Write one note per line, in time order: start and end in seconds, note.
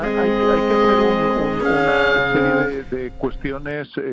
0.00 1.60 G#3
0.00 1.62 C4
0.00 2.68 G#4
0.00 1.63 D#5
1.60 2.14 C#4
1.60 2.29 C#4
1.60 2.71 F5
2.17 2.70 C#3
2.30 2.70 C4